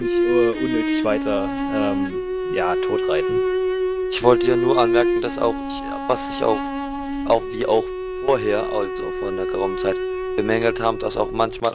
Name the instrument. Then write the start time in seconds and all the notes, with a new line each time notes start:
viola
0.00 F4
0.53 D#4
1.07 C#4
2.09 F#4
4.21 F4
5.23 C#4
7.37 F#4